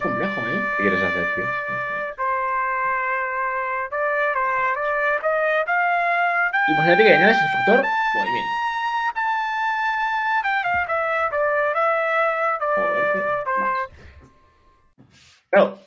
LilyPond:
\new Staff \with { instrumentName = "trumpet" } { \time 4/4 \tempo 4 = 138 d''1~ | d''4 c''2.~ | c''4 d''4 c''4 d''4 | dis''4 f''2 g''4~ |
g''2 a''4 ais''4~ | ais''4 a''2. | g''8 f''8 e''4 d''4 e''4~ | e''4 d''2 c''4 | }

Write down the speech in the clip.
complejo, ¿eh? ¿Qué quieres hacer, tío? Esto, esto, esto, esto, esto, esto, esto, esto. Wow, tío. Imagínate que añades el factor movimiento. Moverte más. Claro,